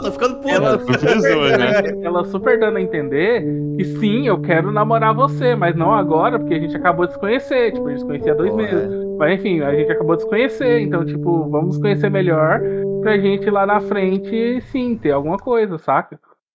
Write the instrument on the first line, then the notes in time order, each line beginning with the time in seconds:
tuba
0.00 C#4
0.49 B3
1.00 A3
1.45 G3
2.40 A3
3.37 D3
5.81 D4
6.78 C#4
7.71 B3
8.20 A3
8.68 G3
9.66 A3
10.60 D3
12.57 G3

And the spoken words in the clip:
Tô ficando puto. ela, né? ela super dando a entender que sim, eu quero namorar você, mas não agora, porque a gente acabou de se conhecer. Tipo, a gente se conhecia há dois Porra. meses. Mas enfim, a gente acabou de se conhecer, então, tipo, vamos nos conhecer melhor pra gente lá na frente, sim, ter alguma coisa, saca?